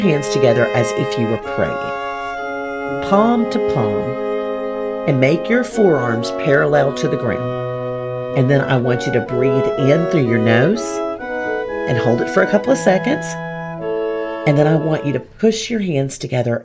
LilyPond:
<<
  \new Staff \with { instrumentName = "clarinet" } { \time 4/4 \tempo 4 = 126 dis''2. f''4~ | f''2. dis''4~ | dis''1 | fis''4 e''4 dis''2~ |
dis''2 e''8 fis''4 e''8~ | e''4. dis''4 e''4 fis''8~ | fis''8 gis''4 fis''4 gis''4.~ | gis''4 cis''2. | }
  \new Staff \with { instrumentName = "violin" } { \time 4/4 c''2. cis''4~ | cis''4 gis'2.~ | gis'1 | fis'1~ |
fis'2.~ fis'8 b'8~ | b'8 cis''4 b'4 gis'4 b'8~ | b'1~ | b'4 a'2. | }
  \new Staff \with { instrumentName = "horn" } { \time 4/4 gis'1~ | gis'4 cis'2 c'4~ | c'1 | cis'2 b2~ |
b2~ b8 cis'4 gis'8~ | gis'8 fis'2 e'4 dis'8~ | dis'8 e'4. dis'8 e'4.~ | e'1 | }
  \new Staff \with { instrumentName = "tuba" } { \time 4/4 gis2. cis'4~ | cis'2 cis4 gis4~ | gis1 | ais2 b4. b,8~ |
b,4. b4 ais4 gis8~ | gis8 ais4 b4 cis'4 b8 | a8 gis8 a8 b4 e4.~ | e4 a2. | }
>>